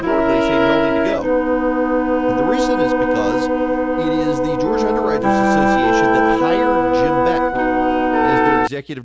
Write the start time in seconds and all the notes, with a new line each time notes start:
0.00 C#4 E4 A#4 E5
1.16 B3 D#4 B4 F#5
4.62 A3
5.19 G3 E4 G5
5.80 A3
6.37 B3 F#5
7.51 B2 D#4
8.12 A4